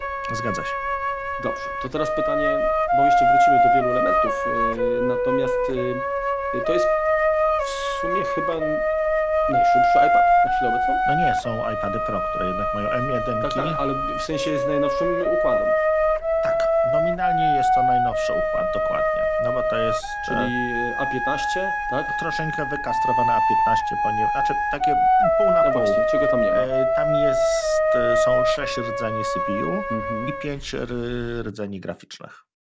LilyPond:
\new Staff \with { instrumentName = "flute" } { \time 4/4 \tempo 4 = 63 cis''2 dis''4 f''4 | dis''8 cis''8 b'4 cis''4 dis''4 | cis''4 dis''4 f''4 fis''4 | dis''2. cis''4 |
dis''4 e''4 fis''4 dis''4~ | dis''4 gis''2. | a''4 gis''4 fis''8 e''8 dis''4 | e''4 dis''4 cis''2 | }